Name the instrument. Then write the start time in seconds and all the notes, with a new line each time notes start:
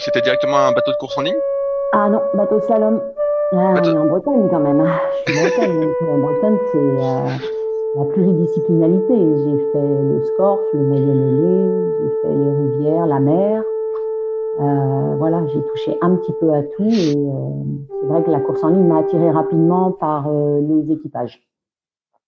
horn
0.00 D5
1.07 C#5
3.16 D5
4.23 C#5
5.25 B4
7.39 A4
17.89 G4